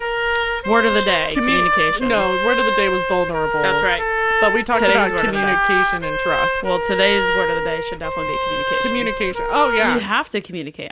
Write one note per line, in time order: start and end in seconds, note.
0.00 0.63 A#4
0.63 1.30 C5
1.35 2.00 D5
2.00 3.33 C5
3.33 3.98 A#4
3.98 4.64 A4
4.70 4.99 A#4
4.99 5.32 A4
5.33 6.00 G4
6.01 6.63 C5
6.63 7.97 A#4
8.02 9.34 C5
9.34 9.98 A#4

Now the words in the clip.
Word of the day. Communi- communication. No, word of the day was vulnerable. that's right. But we talked Today's about word of the day. communication and trust. Well, today's word of the day should definitely be communication. communication. Oh yeah. You have to communicate.